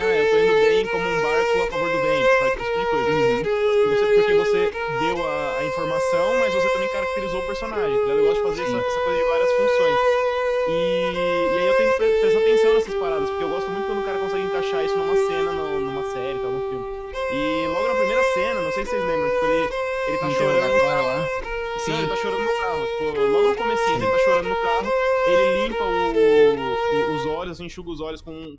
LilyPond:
\new Staff \with { instrumentName = "violin" } { \time 4/4 \tempo 4 = 70 a'4 ais'4 c''4 ais'4 | gis'4. ais'8 c''2~ | c''4 gis'4 b'2~ | b'4 c''4 a'4 g'4~ |
g'1 | c''2 b'4 c''4~ | c''4 ais'2 gis'8 ais'8 | c''8 ais'8 c''4 ais'8 a'8 ais'4 | }